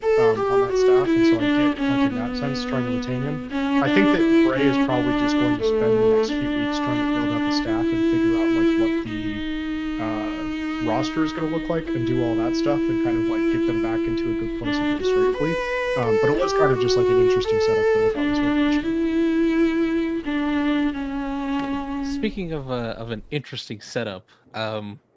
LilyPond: \new Staff \with { instrumentName = "viola" } { \time 4/4 \tempo 4 = 86 a'8 g'8 fis'8 e'8 d'8 cis'8 b4~ | b4 cis'8 d'8 e'8 cis'8 d'4 | a4 d'2 e'4~ | e'4 dis'2.~ |
dis'4 e'2.~ | e'4 d'8 fis'8 b'4 a'8 g'8 | fis'4 a'4 d'4 e'4~ | e'4 d'4 cis'2 | }